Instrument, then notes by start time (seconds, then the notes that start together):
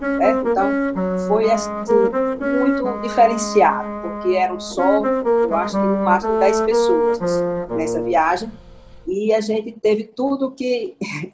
bassoon
0.00 C#4
0.21 C4
0.43 A#3
0.57 C#4
0.94 F#3
1.40 G#3
1.86 A#3
2.11 C4
2.39 C#4
2.83 G#3
4.76 C#4
5.02 C4
5.23 A#3
5.49 G#3
5.71 G3
6.21 A3
6.69 A#3
7.19 F3
7.67 A#2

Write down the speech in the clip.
certo? Então, foi, assim, muito diferenciado, porque eram só, eu acho que no máximo 10 pessoas nessa viagem, e a gente teve tudo que